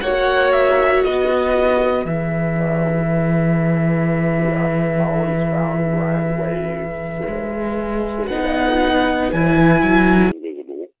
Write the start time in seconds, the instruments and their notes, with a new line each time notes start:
0.00 cello A#3, viola F#4, violin C#5 F#5
0.52 violin E5
1.03 cello B3, violin B4 D#5
2.05 cello E3, viola G#4, violin E5
7.27 cello G#3
8.27 cello B3, viola D#4, violin F#5
9.32 cello E3, viola E4, violin G#5
9.82 cello F#3